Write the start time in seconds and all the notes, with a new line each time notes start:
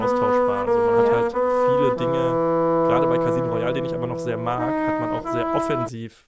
0.00 B3
0.65 A#3
1.32 B3
1.95 E3
4.56 D#4
5.24 E4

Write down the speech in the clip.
austauschbar. Also man hat Ja. halt viele Dinge, gerade bei Casino Royale, den ich aber noch sehr mag, hat man auch sehr offensiv